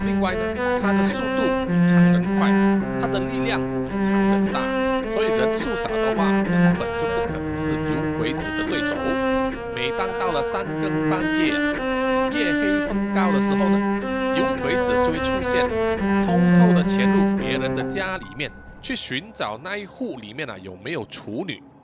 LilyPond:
\new Staff \with { instrumentName = "cello" } { \time 4/4 \tempo 4 = 107 g8 a8 b8 g8 c'4 f4 | g4 c2 g4 | c'4 a4 ais8 a8 g8 f8 | ais4 dis2 dis'8 d'8 |
c'4 ais2 dis4 | dis'8 d'8 c'4 d'4 g4~ | g4 c'4 b4 c'8 b8 | a8 g8 f4 g4 c4 | }